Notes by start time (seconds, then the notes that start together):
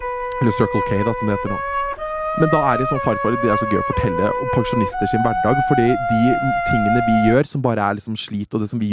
0.00 B4
1.45 C#5
1.97 D#5
2.94 C#5
3.92 B4
4.91 F#5
5.87 F5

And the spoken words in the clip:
Eller Circle K, da, som det heter nå. Men da er det sånn farfar, det er så gøy å fortelle om pensjonister sin hverdag, fordi de tingene vi gjør, som bare er liksom slit, og det som vi